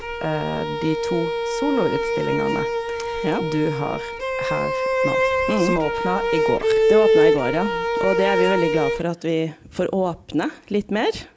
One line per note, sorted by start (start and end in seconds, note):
0.00 4.19 A#4
4.19 5.79 C5
5.80 6.60 A#4
6.62 7.38 A4
7.38 8.98 A#4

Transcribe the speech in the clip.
eh, de to soloutstillingene Ja. du har her nå, som åpna i går. Det åpna i går, ja. Og det er vi veldig glad for at vi får åpne litt mer.